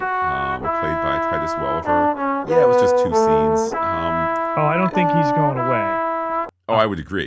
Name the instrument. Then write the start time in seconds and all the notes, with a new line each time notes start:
trombone
0.00 F#4
0.63 E4
1.84 D4
2.15 C#4
2.48 B3
3.09 A3
3.73 E4
4.93 D4
5.56 E4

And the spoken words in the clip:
um, played by Titus Welliver. Yeah, it was just two scenes. Um, oh, I don't think he's going away. Oh, I would agree.